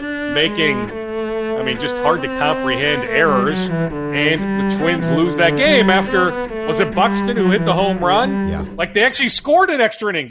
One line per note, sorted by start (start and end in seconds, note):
0.00 0.43 D4
0.45 0.88 G#3
0.89 1.75 A3
1.76 2.17 B3
2.17 2.82 C4
2.84 3.06 B3
3.06 3.25 A3
3.25 3.46 G3
3.48 3.69 F#3
3.69 3.90 E3
3.90 4.33 D3
4.37 4.79 G3
4.79 5.00 C4
5.00 5.21 E3
5.21 5.64 D3
5.64 6.06 G3
6.06 6.28 C4
6.28 6.48 B3
6.48 6.92 A3
6.94 7.35 G3
7.35 7.56 F#3
7.56 7.78 E3
7.80 8.01 F#3
8.01 8.21 D3
8.21 8.64 G3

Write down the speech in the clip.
making, I mean, just hard to comprehend errors. And the Twins lose that game after, was it Buxton who hit the home run? Yeah. Like they actually scored in extra innings.